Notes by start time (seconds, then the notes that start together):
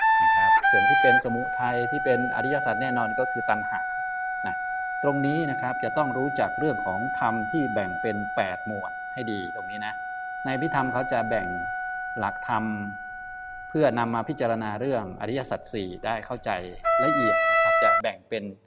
0.00 A5
0.62 G5
1.23 F#5
16.83 E5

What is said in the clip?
นะครับ ส่วนที่เป็นสมุทัยที่เป็นอริยสัจแน่นอนก็คือตัณหานะ ตรงนี้นะครับจะต้องรู้จักเรื่องของธรรมที่แบ่งเป็น 8 หมวดให้ดีตรงนี้นะ ในพิธรรมเขาจะแบ่งหลักธรรมเพื่อนำมาพิจารณาเรื่องอริยสัจสี่ได้เข้าใจละเอียดนะครับ จะแบ่งเป็น